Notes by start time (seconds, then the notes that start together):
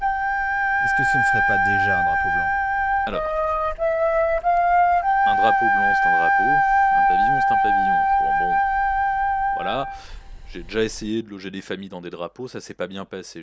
0.00 G5
3.11 D#5
3.78 E5
4.42 F5
5.02 G5